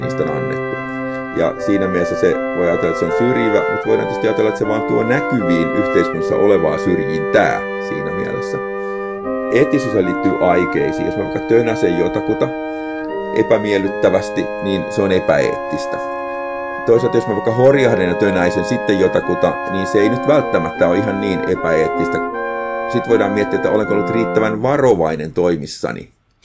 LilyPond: <<
  \new Staff \with { instrumentName = "trumpet" } { \time 4/4 \tempo 4 = 78 e''2 d''4 e''4 | f''4 g''4 f''4 e''4 | d''1 | dis''4 f''4 g''2~ |
g''4 ais''4 gis''2~ | gis''2 ais''4 gis''4~ | gis''2 g''2 | f''4 g''2 f''4 | }
  \new Staff \with { instrumentName = "horn" } { \time 4/4 c''2 d''4 c''4~ | c''4 b'4 a'8 b'8 c''4 | b'1 | c''4 ais'2.~ |
ais'2 c''2 | cis''2. c''4~ | c''4 cis''2 c''8 ais'8 | gis'4 cis''4 c''8 ais'8 a'4 | }
  \new Staff \with { instrumentName = "trombone" } { \time 4/4 g'1 | a'4 d'8 e'8 f'4 g'4~ | g'1~ | g'4 f'4 dis'2~ |
dis'1 | f'2 fis'4 dis'4~ | dis'4 f'2 e'4 | f'2 e'4 c'4 | }
  \new Staff \with { instrumentName = "tuba" } { \time 4/4 c4 c'4 b4 c'8 b8 | a4 g4 d'4 c'4 | g1 | c'4 d'4 dis'2~ |
dis'4 g4 gis2 | cis'2 fis4 gis4~ | gis4 cis'4 c'8 ais8 c'4 | cis'8 c'8 ais4 c'4 f4 | }
>>